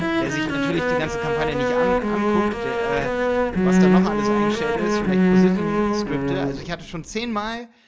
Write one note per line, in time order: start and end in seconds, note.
0.00 0.25 E4
0.29 0.49 D#4
0.49 0.74 C#4
0.76 1.01 B3
1.04 1.52 A#3
1.52 2.01 B3
2.01 2.51 G#3
2.51 3.02 A#3
3.02 3.53 B3
3.55 4.04 F#3
4.04 4.54 G#3
4.54 4.79 A#3
4.79 5.04 G#3
5.05 5.55 F#3
5.55 6.06 G#3
6.06 6.56 C#3